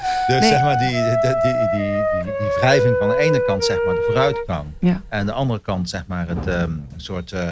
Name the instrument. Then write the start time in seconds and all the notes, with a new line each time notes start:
flute
0.00 F#5
0.91 E5
1.78 D#5
2.25 C#5
2.68 B4
3.58 A#4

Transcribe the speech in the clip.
Dus nee. zeg maar die, die, die, die, die, die wrijving van de ene kant zeg maar de vooruitgang. En de andere kant zeg maar het um, soort